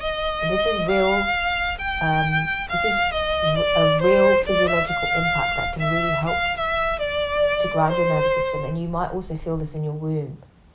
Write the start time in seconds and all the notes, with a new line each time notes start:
0.00 D#5
0.88 F5
1.78 G5
2.68 F5
3.11 D#5
3.55 D5
3.99 C5
4.46 D5
4.67 E5
4.86 F5
5.79 E5
6.26 F5
6.56 E5
6.98 D5
7.88 C5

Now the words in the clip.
And this is real, um, this is a real physiological impact that can really help to ground your nervous system. And you might also feel this in your womb.